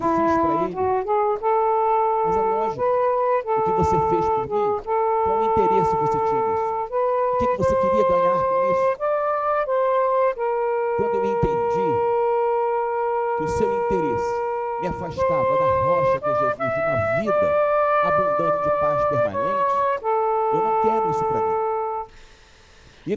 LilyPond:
\new Staff \with { instrumentName = "saxophone" } { \time 4/4 \tempo 4 = 87 e'4 fis'8 gis'8 a'2 | b'4 a'4. gis'8 a'4~ | a'2 b'4 c''4~ | c''4 d''4 c''4 ais'4~ |
ais'1~ | ais'2 c''4. d''8 | e''4 d''2. | cis''4 a'2. | }